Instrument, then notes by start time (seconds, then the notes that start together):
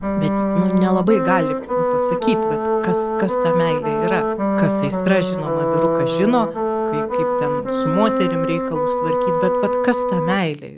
bassoon
0.01 G3
1.06 C4
1.67 B3
2.19 A3
3.26 B3
3.81 A3
4.37 G3
4.90 F#3
5.43 E3
6.53 A3
7.08 B3
7.64 C4
8.72 B3